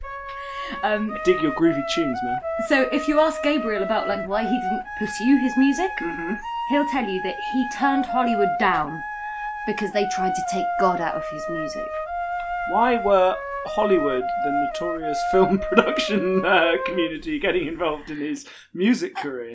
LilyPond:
\new Staff \with { instrumentName = "flute" } { \time 4/4 \tempo 4 = 112 cis''2 dis''4 e''4 | fis''8 e''8 dis''2 e''4 | fis''4 gis''2. | ais''4 gis''4. fis''8 f''4 |
fis''8 gis''2 fis''4 f''8~ | f''8 dis''2 f''4.~ | f''8 cis''4 dis''4 f''4 dis''8 | f''4 dis''4 cis''4 c''4 | }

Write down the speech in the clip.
um, I dig your groovy tunes, man. so if you ask Gabriel about like why he didn't pursue his music, Mm-hmm. he'll tell you that he turned Hollywood down because they tried to take God out of his music. Why were Hollywood, the notorious film production uh, community, getting involved in his music career?